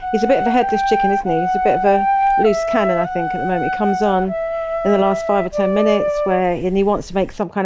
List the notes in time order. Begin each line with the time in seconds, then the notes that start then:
0.00 F#5
0.61 G5
1.23 F#5
1.85 G5
2.44 E5
3.04 F#5
4.27 E5
5.51 D5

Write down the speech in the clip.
He's a bit of a headless chicken, isn't he? He's a bit of a loose cannon, I think, at the moment. He comes on in the last five or ten minutes where and he wants to make some kind